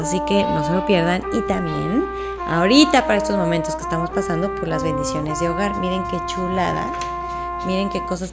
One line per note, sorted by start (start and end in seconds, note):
0.00 1.17 D4
1.22 2.38 G4
2.38 2.96 F4
2.97 3.80 D#4
3.80 4.09 F4
4.10 4.68 G4
4.68 5.26 C4
5.28 8.18 F4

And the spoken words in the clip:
Así que no se lo pierdan. Y también ahorita para estos momentos que estamos pasando por las bendiciones de hogar. Miren qué chulada. Miren qué cosas